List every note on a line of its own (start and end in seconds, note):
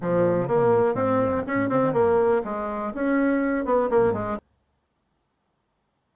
0.01 0.47 F3
0.47 0.94 A#3
0.94 1.43 C4
1.46 1.69 C#4
1.69 1.93 C4
1.93 2.41 A#3
2.44 2.93 G#3
2.94 3.65 C#4
3.65 3.89 B3
3.90 4.13 A#3
4.13 4.37 G#3